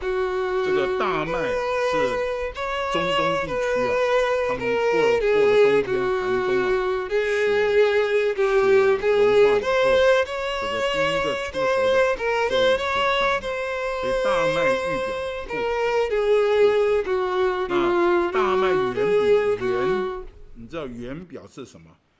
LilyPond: \new Staff \with { instrumentName = "violin" } { \time 4/4 \tempo 4 = 95 fis'2 b'2 | cis''4. b'4.~ b'16 ais'8.~ | ais'16 gis'4 fis'2 gis'8.~ | gis'4~ gis'16 g'4 gis'4 c''8.~ |
c''16 cis''2 c''4 ais'8 c''16~ | c''16 cis''4 c''2~ c''8.~ | c''8 ais'4 gis'4. fis'4 | f'4 fis'4 gis'4 fis'4 | }